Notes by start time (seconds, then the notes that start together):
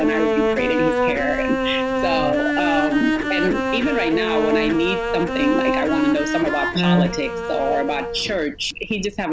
0.00 A3
0.57 B3
1.17 C4
2.34 D4
2.91 D#4
3.22 D4
3.51 C4
3.83 A#3
4.11 A3
4.71 A#3
5.27 C4
5.87 C#4
6.16 D#4
6.48 F4
6.75 F3
7.07 A#3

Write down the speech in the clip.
and I would be braiding his hair. And so, um, and even right now, when I need something, like I want to know some about politics or about church, he just have